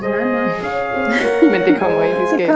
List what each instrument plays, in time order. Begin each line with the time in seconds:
0.00 tuba G#3, trombone G#4, horn C5, trumpet D#5
0.62 tuba C#4, horn C#5, trumpet F5
0.94 tuba C4
1.20 tuba A#3, trombone A#4, trumpet F#5
1.78 tuba G#3, trombone D#4, horn C5, trumpet G#5
2.10 trombone F4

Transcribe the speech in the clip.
sin egen måde. Men det kommer ind i Det skabet.